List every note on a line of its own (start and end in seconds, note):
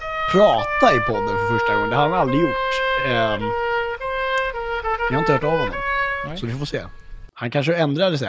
0.00 0.57 D#5
0.57 1.12 D5
1.12 2.26 A#4
2.26 3.40 C5
3.40 3.97 A#4
4.00 4.54 C5
4.54 4.82 A#4
4.83 4.97 A4
4.98 5.11 A#4
5.11 5.39 A4
5.42 5.70 B4
5.71 6.28 C#5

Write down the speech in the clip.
prata i podden för första gången. Det har han aldrig gjort. Men jag har inte hört av honom. Nej. Så vi får se. Han kanske ändrade sig.